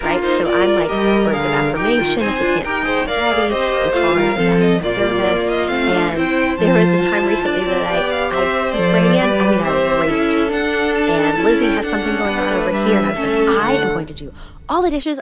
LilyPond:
<<
  \new Staff \with { instrumentName = "violin" } { \time 4/4 \tempo 4 = 137 ais'8 c''8 d''4 dis''4 f''4 | g''4 gis''4 g''4 f''4 | dis''4 f''4. dis''8 d''4~ | d''8 dis''8 f''4 g''4 a''4~ |
a''2 g''8 f''8 e''4 | d''2 e''2 | fis''4 a''4. g''8 fis''4~ | fis''4 e''2 fis''4 | }
  \new Staff \with { instrumentName = "violin" } { \time 4/4 f'4 ais'2.~ | ais'4 c''4 ais'8 c''8 d''4 | c''4. ais'8 a'4 f'4~ | f'2 c''2~ |
c''4 d''2 c''4~ | c''4 b'4 c''4 a'4~ | a'1 | b'2 a'2 | }
  \new Staff \with { instrumentName = "viola" } { \time 4/4 d'8 dis'8 f'4 g'4 gis'4 | g'8 f'8 dis'8 f'8 g'8 gis'8 ais'8 gis'8 | g'4 f'4 c'4 ais4~ | ais4 c'8 d'8 e'4 f'4~ |
f'2 g'2 | a'4 g'2 e'4 | d'2 e'4 d'4~ | d'2 cis'4 a4 | }
  \new Staff \with { instrumentName = "cello" } { \time 4/4 ais2 g4 d4 | dis'8 dis8 c'8 d'8 dis'4 ais4 | c'8 ais8 a8 g8 f4 ais,4 | ais4 a4 c'4 f4 |
f'8 e'8 d'8 c'8 b4 c'4 | f4 g4 c'4 cis'4 | d'2 cis'4 d'8 cis'8 | b8 a8 g4 a4 d4 | }
>>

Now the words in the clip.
right? So I'm like words of affirmation if we can't tell already, and Colin is acts of service. And there was a time recently that I I ran, I mean I raced home. And Lizzie had something going on over here and I was like, I am going to do all the dishes.